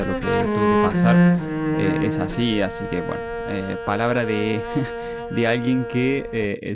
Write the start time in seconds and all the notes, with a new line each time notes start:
0.00 C4
0.22 A#3
0.44 G#3
0.93 F3
1.37 D#3
2.32 A#3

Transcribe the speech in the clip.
de lo que tuve que pasar. Eh, es así, así que bueno, eh, palabra de, de, alguien que eh,